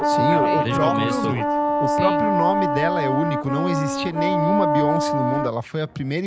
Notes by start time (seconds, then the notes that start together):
0.00 D4
0.66 C#4
1.38 D4
3.45 C#4
4.13 D4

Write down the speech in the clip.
Sim, Ela- o, desde o próprio, começo. o Sim. próprio nome dela é único, não existia nenhuma Beyoncé no mundo, ela foi a primeira